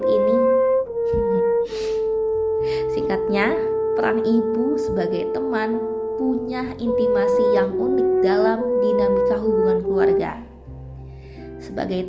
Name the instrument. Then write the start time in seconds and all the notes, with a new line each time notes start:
horn
0.00 C5
0.86 A#4
1.69 A4
6.85 B4
7.69 F#4
8.57 B4
9.41 A4
9.83 G4